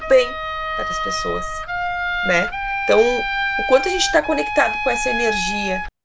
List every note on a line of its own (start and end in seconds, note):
0.00 1.67 D#5
1.67 2.51 F5
2.51 4.20 G5
4.23 5.88 G#5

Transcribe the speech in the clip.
bem para as pessoas, né? Então, o quanto a gente está conectado com essa energia